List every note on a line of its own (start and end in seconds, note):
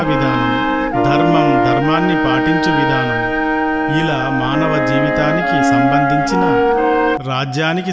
0.00 0.92 C4
0.00 0.91 D#4
0.00 0.90 C5
0.00 0.91 G#5
0.91 1.82 D4
0.91 1.81 F4
0.91 4.50 A#4
0.91 1.81 F5
1.81 5.39 D#4
1.81 4.49 D#4
1.81 4.49 G5
4.49 5.39 C4
4.49 6.29 G#4
4.49 5.39 D#5
5.39 6.73 C#4
5.39 6.27 C#4
5.39 6.29 F5
6.27 7.17 A#3
6.27 6.74 A#4
6.27 7.17 F#5
6.73 7.17 D#4
6.73 7.17 C5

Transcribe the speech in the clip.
విధానం ధర్మం ధర్మాన్ని పాటించు విధానం ఇలా మానవ జీవితానికి సంబంధించిన రాజ్యానికి